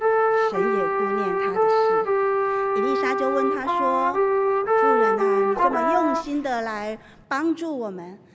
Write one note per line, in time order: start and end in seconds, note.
0.00 0.52 A4
0.53 1.54 G4
1.54 2.05 A4
2.05 3.60 G4
3.66 4.14 F4
4.14 4.65 G4
4.66 5.17 A4
5.18 5.57 G4
5.58 5.71 F4
5.72 6.24 E4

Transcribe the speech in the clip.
神也顾念他的事。伊丽莎就问他说。妇人啊，你这么用心的来帮助我们，